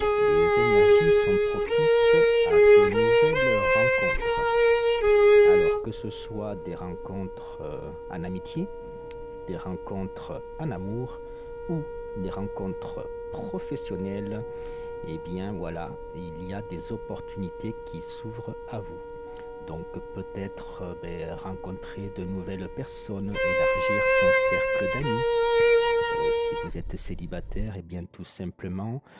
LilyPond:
\new Staff \with { instrumentName = "violin" } { \time 4/4 \tempo 4 = 72 gis'2 ais'4 gis'8 ais'8 | c''4 ais'4 gis'4 ais'4~ | ais'1~ | ais'1~ |
ais'1~ | ais'1~ | ais'1 | c''2 ais'2 | }